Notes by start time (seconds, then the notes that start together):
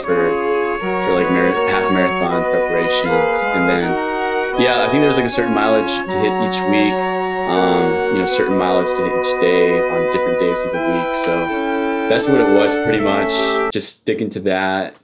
0.00 C#3 F4 C#5
0.08 G#4
0.79 F#3 F#4 A#4
1.13 G#3 B4
1.54 A#3 C#5
1.91 F#3
2.28 B3 B4 D#5
3.04 A#3 G#4 F5
3.40 G#3
3.80 D#4 F#4 A#4 F#5
4.50 B3 D#5 G#5
5.30 C#4 F4 C#5
6.04 F#3 F#4 A#5
7.52 A#3 F#5
8.27 B3 B4
8.49 D#5
10.73 E4 G5
11.47 C#4 A4
12.21 D4 F#5
12.98 A3 C#4 E5
13.35 G4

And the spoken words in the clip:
for for like mar- half marathon preparations, and then yeah, I think there was like a certain mileage to hit each week. Um, you know, certain mileage to hit each day on different days of the week. So that's what it was pretty much. Just sticking to that.